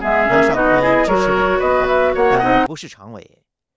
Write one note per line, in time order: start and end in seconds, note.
0.00 0.29 G#3
0.00 0.25 B3
0.00 0.54 G#4
0.00 0.54 E5
0.25 0.54 A#3
0.25 0.51 C#4
0.54 1.06 B3
0.54 0.80 D#4
0.54 0.82 F#4
0.54 1.07 D#5
0.81 1.08 E4
0.81 1.07 G#4
1.06 1.60 F#3
1.06 2.41 F#4
1.06 1.58 A#4
1.06 1.60 C#5
1.58 2.15 B3
1.58 2.12 B4
1.58 1.87 D#5
1.87 2.14 E5
2.14 2.42 A#3
2.14 2.38 C#5
2.14 2.66 F#5
2.38 2.66 C4
2.38 2.66 D#4
2.38 2.65 D#5